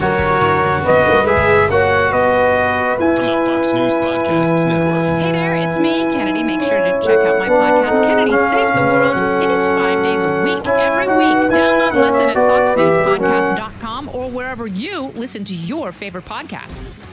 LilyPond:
<<
  \new Staff \with { instrumentName = "trumpet" } { \time 4/4 \tempo 4 = 141 cis''2 dis''4 e''4 | fis''4 dis''2 gis''4~ | gis''1~ | gis''1~ |
gis''8 fis''2. f''8~ | f''4. fis''2~ fis''8~ | fis''4 gis''4 fis''4 gis''4 | fis''8 e''8 d''4 e''4 fis''4 | }
  \new Staff \with { instrumentName = "horn" } { \time 4/4 ais'2 b'2 | cis''4 b'2.~ | b'1~ | b'2.~ b'8 cis''8~ |
cis''4. b'4 a'8 gis'4 | a'8 b'4 a'2~ a'8~ | a'4 cis''4. b'4. | cis''4 b'2 ais'4 | }
  \new Staff \with { instrumentName = "trombone" } { \time 4/4 fis'2. gis'4 | fis'2. e'4~ | e'1~ | e'1~ |
e'4. d'4 dis'4 cis'8~ | cis'1~ | cis'4 e'4 fis'4 e'4 | cis'4 fis'4 g'4 cis'4 | }
  \new Staff \with { instrumentName = "tuba" } { \time 4/4 fis2 b8 ais8 gis4 | ais4 b2 e'4~ | e'2 e2~ | e4. e'4 dis'4 cis'8~ |
cis'8 a4 b4 c'4 cis'8~ | cis'8 cis4 fis2~ fis8~ | fis4 cis'4 dis'4 e'4 | ais4 b4 e8 g8 fis4 | }
>>